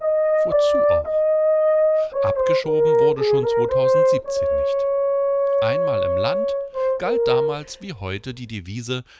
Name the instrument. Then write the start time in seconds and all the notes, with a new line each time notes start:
horn
0.00 D#5
0.51 D5
1.04 D#5
2.12 C#5
2.36 C5
2.64 A#4
3.17 G#4
3.43 A#4
3.68 C5
4.24 C#5
6.73 C5
7.05 A#4